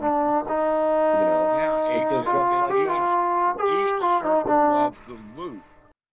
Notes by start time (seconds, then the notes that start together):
0.00 D4
0.48 D#4
2.25 F4
2.69 G4
2.88 F4
3.58 G4
4.01 F4
4.23 D#4
4.47 D4